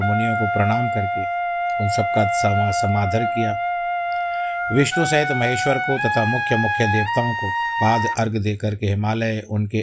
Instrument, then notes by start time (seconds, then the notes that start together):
trumpet
0.00 F5
4.90 F#5
5.97 G#5
7.06 A#5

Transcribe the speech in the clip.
मुनियों को प्रणाम करके उन सबका समा समाधर किया। विष्णु सहित महेश्वर को तथा मुख्य मुख्य देवताओं को पाद अर्घ देकर के हिमालय उनके